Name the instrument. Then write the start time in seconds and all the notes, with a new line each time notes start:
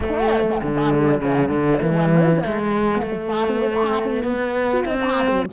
cello
0.00 A3
0.62 D3
1.21 C#3
1.48 D3
1.82 E3
2.45 G#3
3.02 A3
4.23 B3
4.85 C4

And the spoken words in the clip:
care that Bobby was a A1 loser because if Bobby was happy, she was happy and